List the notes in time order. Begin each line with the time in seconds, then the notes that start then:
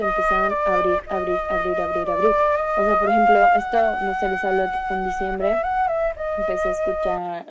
0.00 D#5
0.49 D5
1.06 D#5
2.05 D5
2.56 D#5
3.07 F5
3.58 F#5
5.39 E5
5.63 F#5
5.87 E5
6.15 D#5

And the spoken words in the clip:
empezaron a abrir, abrir, abrir, abrir, abrir. O sea, por ejemplo, esto, no sé, les hablo de que fue en diciembre. Empecé a escuchar,